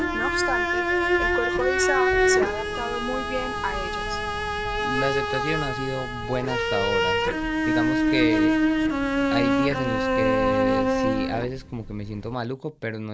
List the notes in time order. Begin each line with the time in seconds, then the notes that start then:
0.00 F4
1.60 F#4
2.43 G#4
6.48 A#4
7.30 D#4
8.90 C#4
9.73 C4